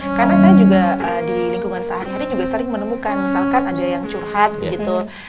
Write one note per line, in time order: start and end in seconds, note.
0.00 1.00 C#4
1.02 2.02 A#3
2.04 3.03 C4
3.03 4.03 C#4
4.03 5.01 G#3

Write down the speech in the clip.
Karena saya juga uh, di lingkungan sehari-hari juga sering menemukan, misalkan ada yang curhat Ya. gitu,